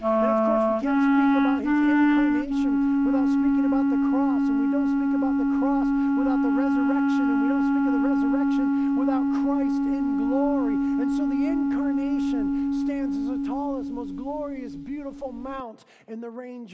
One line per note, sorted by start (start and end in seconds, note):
0.00 0.81 A3
0.81 1.62 C#4
1.62 2.44 D4
2.45 15.60 C#4